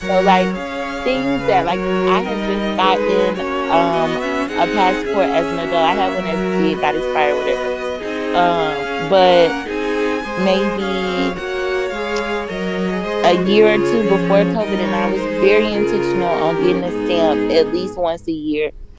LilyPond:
<<
  \new Staff \with { instrumentName = "violin" } { \time 4/4 \tempo 4 = 107 fis''4 f''2 cis''4 | dis''4 b'4 cis''4 dis''8 e''8 | fis''4 e''2. | dis''2.~ dis''16 f''8.~ |
f''16 fis''4 gis''2 f''8.~ | f''16 fis''4 f''4 dis''4.~ dis''16 | cis''2 dis''8 cis''8 c''4 | ais'2 gis'2 | }
  \new Staff \with { instrumentName = "violin" } { \time 4/4 cis''2~ cis''8 b'8 ais'4~ | ais'4 gis'4 fis'2 | gis'2 fis'4 ais'4 | b'2~ b'16 gis'4.~ gis'16~ |
gis'16 ais'4 gis'4 c''4 cis''8.~ | cis''2.~ cis''16 c''8. | gis'2 ais'4~ ais'16 gis'8.~ | gis'4 g'4 dis'2 | }
  \new Staff \with { instrumentName = "viola" } { \time 4/4 ais'4 gis'2 fis'4 | dis'2 cis'4 b8 cis'8 | dis'4 cis'2 fis'4~ | fis'2~ fis'16 dis'4 cis'8.~ |
cis'4~ cis'16 dis'4 gis'4.~ gis'16~ | gis'16 fis'4 gis'4 ais'8. gis'8. fis'16 | f'4 cis'4 dis'2 | f'4 dis'8 cis'8 b2 | }
  \new Staff \with { instrumentName = "cello" } { \time 4/4 fis4 cis'4 cis4 fis4 | g4 gis4 ais4 b4 | c'4 cis'4 ais4 fis4 | b2~ b16 c'4 cis'8.~ |
cis'16 ais4 c'4 gis4 cis'8 c'16~ | c'16 ais4 gis4 fis4 gis8. | cis4 f4 g4 gis4 | cis4 dis4 gis,2 | }
>>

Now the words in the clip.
So like things that like i had just gotten um a passport as an adult. I had one as a kid got expired whatever. Um but maybe a year or two before COVID, and I was very intentional on getting a stamp at least once a year.